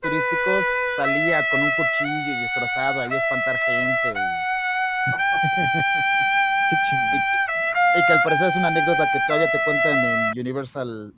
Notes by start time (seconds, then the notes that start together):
0.03 B4
1.03 E5
2.04 F#5
3.10 E5
4.14 F#5
5.18 G5
7.47 E5
7.74 F5
8.27 G5
9.29 E5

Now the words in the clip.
turísticos salía con un cuchillo y disfrazado ahí a espantar gente. Y... Qué chingón. Y, que al parecer es una anécdota que todavía te cuentan en Universal,